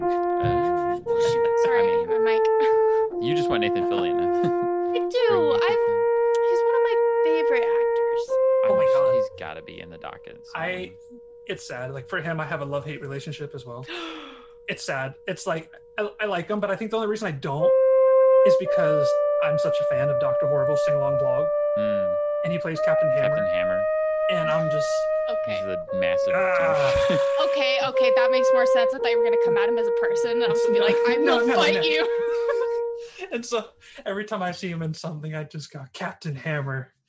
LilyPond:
\new Staff \with { instrumentName = "horn" } { \time 4/4 \tempo 4 = 58 f'4 ais'4 a'4 f'4~ | f'4 ais'2. | c''4 ais'2.~ | ais'1~ |
ais'4 c''4 d''2~ | d''2 dis''2~ | dis''4 cis''2 c''4 | ais'1 | }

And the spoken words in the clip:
Oh. Oh shoot! Sorry, I, mean- hit my mic. You just want Nathan Fillion. huh? I do. I've Fillion. he's one of my favorite actors. Oh my I'm- God. he's got to be in the docket. I. It's sad. Like for him, I have a love hate relationship as well. It's sad. It's like I, I like him, but I think the only reason I don't is because I'm such a fan of Doctor Horrible's sing along blog, Hmm, and he plays Captain Hammer, Captain Hammer. and I'm just Okay. He's the massive. Ah. Okay, okay, that makes more sense. I thought you were gonna come at him as a person. and I'm just gonna be no, like, I no, will no, fight no. you. and so every time I see him in something, I just got Captain Hammer.